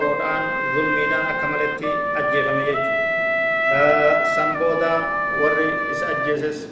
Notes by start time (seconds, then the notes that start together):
0.00 C5
1.82 D5
2.73 E5
4.54 D5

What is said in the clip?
رودان ظلمي دان أكملتي أجي فمي يجو أه سنبودا warri isa ajjeeses